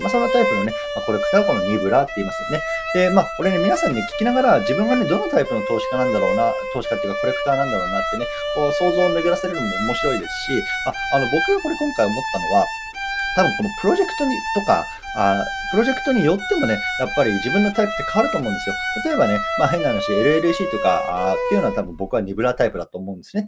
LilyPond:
\new Staff \with { instrumentName = "violin" } { \time 4/4 \tempo 4 = 88 c''4 d''2 e''4~ | e''4 d''8 e''16 f''16 d''2 | c''2 d''4 e''4 | d''2 e''4 fis''4 |
g''4 a''2 g''4 | a''2 g''2 | fis''4 g''4 e''4 fis''4 | e''4 d''4 cis''4 b'4 | }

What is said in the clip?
まあ、そのタイプのね、まあ、コレクターこのニブラって言いますね。で、まあ、これね、皆さんね、聞きながら、自分がね、どのタイプの投資家なんだろうな、投資家っていうかコレクターなんだろうなってね、こう想像を巡らせるのも面白いですし、まあ、あの僕がこれ今回思ったのは、多分このプロジェクトにとか、あプロジェクトによってもね、やっぱり自分のタイプって変わると思うんですよ。例えばね、まあ変な話、LLC とかあっていうのは多分僕はニブラタイプだと思うんですね。